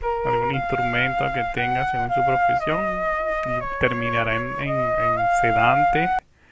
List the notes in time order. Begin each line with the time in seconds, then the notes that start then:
0.02 A#4
0.52 F5
1.55 F#5
2.08 F5
2.59 D#5
3.60 C#5
4.65 D#5
5.17 F5
5.93 F#5